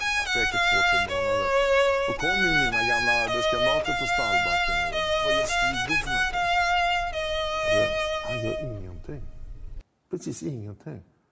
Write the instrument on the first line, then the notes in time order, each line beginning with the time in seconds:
violin
0.00 G#5
0.26 F#5
0.52 F5
1.08 C#5
2.19 F#5
2.71 G#5
3.27 D#5
3.84 F5
4.91 D#5
5.48 F5
5.73 F#5
5.89 G#5
6.06 F#5
6.33 F5
7.12 D#5